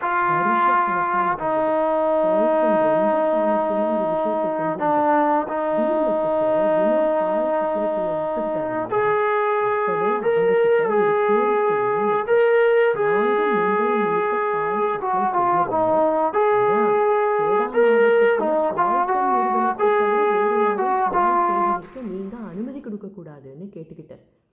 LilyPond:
\new Staff \with { instrumentName = "trombone" } { \time 4/4 \tempo 4 = 88 f'2 dis'2~ | dis'2. d'4 | dis'1~ | dis'4 gis'2 ais'4 |
gis'2 ais'4 gis'4~ | gis'2 fis'8 f'8 dis'4 | gis'2 ais'4 dis'8 f'8 | fis'4 gis'4. fis'8 f'4 | }